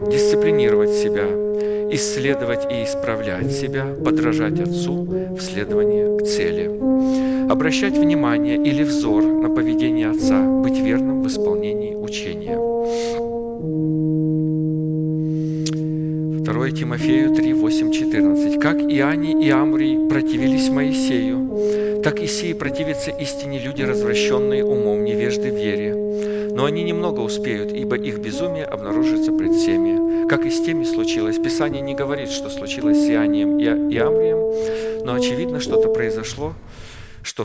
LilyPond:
\new Staff \with { instrumentName = "tuba" } { \time 4/4 \tempo 4 = 53 gis2 cis'4 cis8 dis8 | f8 fis8 gis4 c'4 d'4 | dis'4 c'4 gis4 ais4 | dis2. dis'4 |
d'4 dis'4 c'4 gis4 | cis'4 gis2.~ | gis4 cis'8 dis'8 e'2 | cis'4 d'4 a4 b8 a8 | }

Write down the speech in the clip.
дисциплинировать себя, исследовать и исправлять себя, подражать Отцу в следовании к цели. Обращать внимание или взор на поведение Отца, быть верным в исполнении учения. 2 Тимофею 3, 8, 14. «Как и Ани и Амрий противились Моисею, так и сии противятся истине люди, развращенные умом, невежды в вере. Но они немного успеют, ибо их безумие обнаружится пред всеми. Как и с теми случилось. Писание не говорит, что случилось с Ианием и Амрием, но очевидно, что-то произошло, что